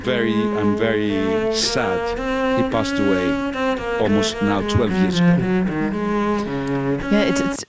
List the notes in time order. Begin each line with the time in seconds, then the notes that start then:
0.03 G#3
1.08 A3
1.64 A#3
2.17 C4
2.72 C#4
3.53 C4
3.77 A#3
4.07 A3
4.32 A#3
4.59 G#3
4.89 F#3
5.13 F3
5.40 F#3
5.68 D#3
5.92 G#3
6.45 C#3
7.01 C#4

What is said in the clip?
very, I'm very sad. He passed away almost now 12 years ago. Mm-hmm. Yeah, it's, it's